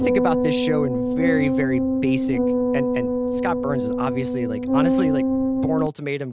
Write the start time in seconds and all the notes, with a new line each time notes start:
0.00 B3
1.18 C4
2.33 B3
4.67 C4